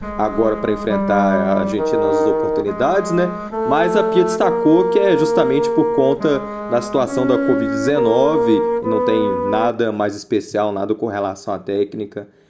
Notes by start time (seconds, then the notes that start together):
0.01 G#3
0.88 G3
1.76 D#3
2.65 G#3
3.51 A3
4.40 A#3
6.19 G#3
7.05 C#4
7.94 A#3
8.82 B3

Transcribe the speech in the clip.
agora para enfrentar a Argentina nas oportunidades, né? Mas a Pia destacou que é justamente por conta da situação da Covid-19 e não tem nada mais especial, nada com relação à técnica,